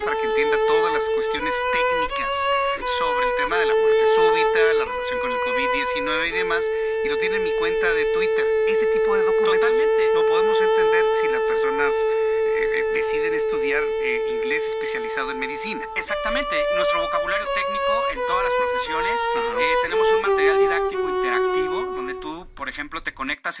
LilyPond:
\new Staff \with { instrumentName = "violin" } { \time 4/4 \tempo 4 = 86 a'2 b'4 cis''4 | b'4 a'2 b'4~ | b'4 a'2.~ | a'1~ |
a'1~ | a'2. d''4~ | d''4 cis''4 b'4 ais'4 | b'8 a'8 g'4 fis'2 | }